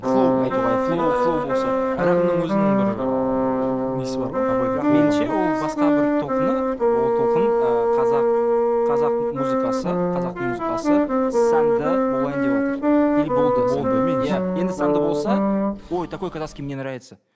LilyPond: \new Staff \with { instrumentName = "bassoon" } { \time 4/4 \tempo 4 = 122 c4 c'4 b4 c'4 | f4 g4 c2~ | c8. c'4 d'4 dis'4 d'16~ | d'8. c'4 ais2~ ais16~ |
ais2. c'4 | f4 f'8 e'8 d'8 c'8 ais4 | c'4 cis'4 d'4 b4 | c'4 fis4 d4 g4 | }